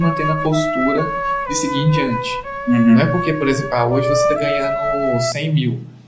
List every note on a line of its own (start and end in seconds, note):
0.00 0.48 C#5
0.51 0.97 E5
0.97 1.45 C#5
1.45 2.42 B4
2.43 3.88 C#5
3.89 4.35 D5
4.35 5.32 E5